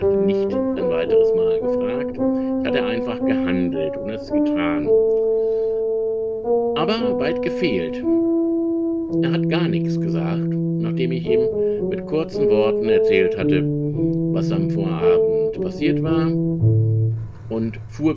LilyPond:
\new Staff \with { instrumentName = "tuba" } { \time 4/4 \tempo 4 = 112 g4 c'8 b8 a4 b4 | c'4 b4 c'4 cis'4 | d'4 a2. | ais4 b2 e'4~ |
e'4 e2.~ | e4 a8 gis8 fis4 gis4 | a4 d4 e2 | a4 fis8 d8 e4 a,4 | }